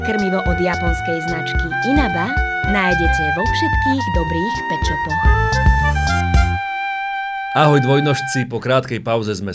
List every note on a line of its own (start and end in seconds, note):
0.00 1.70 F#5
1.70 2.26 G5
2.27 2.83 F#5
2.83 3.38 G5
3.38 3.95 A5
3.97 5.09 A#5
5.09 5.94 A5
5.94 8.49 G5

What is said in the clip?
krmivo od japonskej značky Inaba nájdete vo všetkých dobrých pečopoch. Ahoj dvojnožci, po krátkej pauze sme